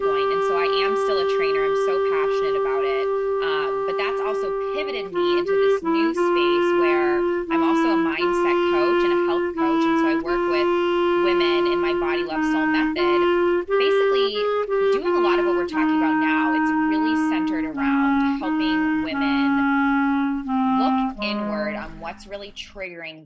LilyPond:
\new Staff \with { instrumentName = "clarinet" } { \time 4/4 \tempo 4 = 88 g'1~ | g'2.~ g'8 f'8 | g'8 e'8 f'2 e'4 | f'2 e'4 f'4~ |
f'2 dis'4 f'4 | g'4 gis'8 g'8 f'4 dis'4~ | dis'2 cis'4 dis'4 | cis'2 c'4 gis4 | }